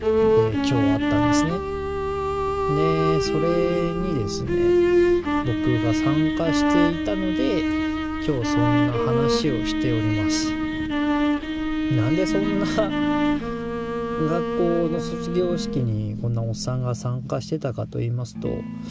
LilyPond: \new Staff \with { instrumentName = "viola" } { \time 4/4 \tempo 4 = 121 a4 cis'4 d'4 g'4~ | g'1~ | g'4 f'4. d'8 dis'4~ | dis'4 d'4 dis'2~ |
dis'4 d'4 ais4 dis'4~ | dis'2 d'4 dis'4~ | dis'2 d'4 ais4~ | ais1 | }